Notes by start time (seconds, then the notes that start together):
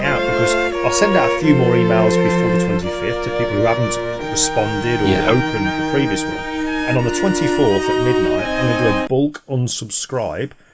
0.00 A3 F4 C5 F5
0.71 A#3 A#4 C#5
1.42 F3 A4 C5
2.82 A#3 A#4 D5
3.48 A#2
4.20 D#3 D#4 G5
6.34 D#4
6.65 G#5
6.98 D4 F4 A#5
7.70 D#4 F#4 D#5
8.37 C4 D#4 G#5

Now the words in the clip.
out because I'll send out a few more emails before the 25th to people who haven't responded or Yeah. opened the previous one. And on the 24th at midnight, I'm going to do a bulk unsubscribe